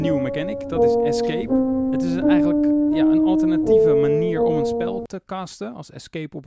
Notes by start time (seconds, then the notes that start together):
0.00 C#4
0.75 A#3
1.48 C4
2.21 D4
2.90 D#4
3.65 A3
4.36 A#3